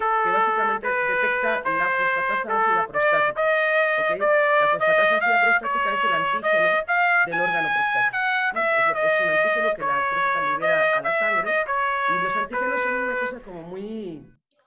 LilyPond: \new Staff \with { instrumentName = "trumpet" } { \time 4/4 \tempo 4 = 144 a'2 b'2 | c''2 a'4 d''4 | dis''2 d''4. dis''8~ | dis''8 f''4 cis''2 dis''8~ |
dis''8 f''4 gis''2 fis''8~ | fis''8 e''4 dis''2 cis''8~ | cis''4. dis''4 e''4 dis''8 | cis''2 b'2 | }